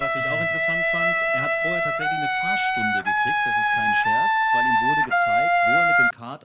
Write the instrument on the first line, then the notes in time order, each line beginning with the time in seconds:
trumpet
0.00 E5
2.00 F#5
3.04 G#5
4.04 A5
5.10 F5